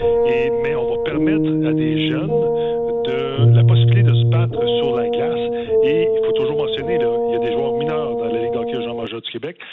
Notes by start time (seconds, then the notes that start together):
0.00 A#3
1.12 D#3
2.27 A#3
3.36 A#2
4.52 A#3
5.66 A3
6.79 A#3